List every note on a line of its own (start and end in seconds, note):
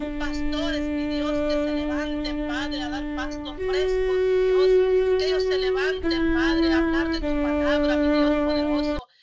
0.00 3.58 D4
3.58 5.98 F#4
6.03 7.21 E4
7.21 8.99 D4